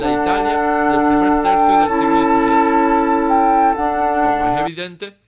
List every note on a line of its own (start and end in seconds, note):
0.00 1.87 D4
0.00 1.88 D4
0.00 4.68 A4
0.00 1.42 F#5
1.43 1.86 G5
1.86 3.74 C#4
1.86 3.76 E4
1.86 3.26 A5
3.28 3.75 G5
3.75 4.68 D4
3.75 4.68 F#5